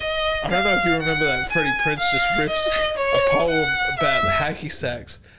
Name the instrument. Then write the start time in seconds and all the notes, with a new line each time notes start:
violin
0.00 D#5
0.50 F5
0.99 F#5
1.49 G#5
1.97 F5
2.46 D#5
2.96 C#5
3.47 F#5
3.96 E5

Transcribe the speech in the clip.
I don't know if you remember that. Freddie Prinze just riffs a poem about hacky sacks,